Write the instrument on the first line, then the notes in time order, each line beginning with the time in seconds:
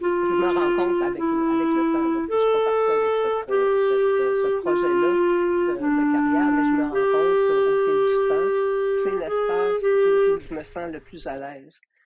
clarinet
0.00 F4
1.16 E4
2.28 A4
3.48 G4
4.63 F4
5.78 D4
6.91 G4
9.25 G#4
9.80 G4